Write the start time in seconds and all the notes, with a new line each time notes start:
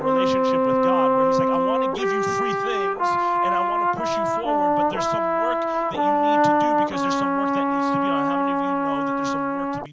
0.00 C4
1.98 G4
2.99 F4
3.96 E4
4.44 D4
4.95 E4
5.96 D4
6.90 C#4